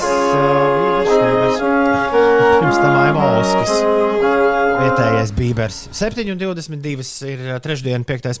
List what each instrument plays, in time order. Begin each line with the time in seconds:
0.00 bassoon C#3, trombone F4, violin G#4, clarinet C#5
1.07 bassoon C4, trombone D#4, clarinet D#5
1.58 trombone C#4, bassoon C#4, clarinet F5
2.11 bassoon A#3, violin A#4, clarinet F#5
2.61 bassoon G#3, violin F4, clarinet F5
3.16 bassoon F#3, violin A#4, clarinet D#5
3.66 bassoon G#3, trombone C4, violin G#4
4.19 bassoon C#3, trombone C#4, clarinet F5
4.75 trombone C4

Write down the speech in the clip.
Uh, Bībers, Bībers. Pirms tam Aiva Olskis. Vietējais Bībers. 7,22 ir uh, trešdiena, 5.